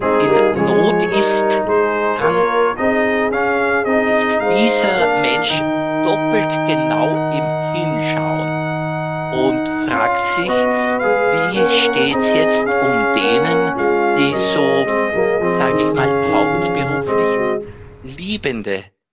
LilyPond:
<<
  \new Staff \with { instrumentName = "trumpet" } { \time 4/4 \tempo 4 = 109 gis'4 cis''2 c''4 | cis''4 dis''4 f''4 dis''4 | f''2 g''2~ | g''4 fis''2.~ |
fis''2 f''4 dis''4 | f''4 fis''4 dis''4 f''4 | fis''4 f''4 dis''2~ | dis''4 f''2 dis''4 | }
  \new Staff \with { instrumentName = "horn" } { \time 4/4 dis'4 gis'4 ais'4 gis'4 | ais'4 gis'2. | c''4 ais'2.~ | ais'1~ |
ais'2. b'4~ | b'4 ais'4 gis'2 | ais'4 f'4 ais'4 gis'4~ | gis'2.~ gis'8 fis'8 | }
  \new Staff \with { instrumentName = "trombone" } { \time 4/4 c'8 ais8 gis4 dis'2 | f'4 dis'4 cis'4 dis'4~ | dis'4 d'4 dis'2~ | dis'1~ |
dis'2 f'4 fis'4 | gis'4 cis'4 dis'4 cis'4~ | cis'2. c'8 ais8 | c'4 cis'2 c'4 | }
  \new Staff \with { instrumentName = "tuba" } { \time 4/4 gis8 g8 f4 g4 gis4 | ais4 c'4 cis'4 c'4 | gis4 ais4 dis2~ | dis1~ |
dis4 dis'4 cis'4 b4 | gis4 ais4 c'4 cis'4 | ais4 gis4 fis4 gis8 fis8 | f8 dis8 cis8 dis8 f8 cis8 gis4 | }
>>